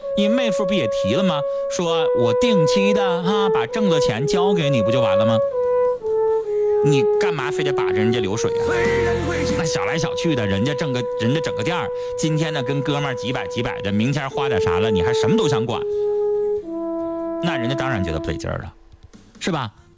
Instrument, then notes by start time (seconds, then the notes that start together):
horn
0.00 C#5
1.84 B4
3.21 A4
3.68 B4
4.15 G#4
4.60 C#5
5.51 B4
6.00 A4
6.43 G#4
7.37 F#4
8.30 A#4
9.22 B4
14.31 A4
15.70 G#4
16.62 E4